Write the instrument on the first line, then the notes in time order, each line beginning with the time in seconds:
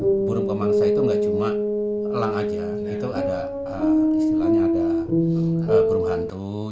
tuba
0.00 G3
0.59 G#3
3.14 C#4
3.78 D#4
4.42 E4
5.08 E3
5.66 A3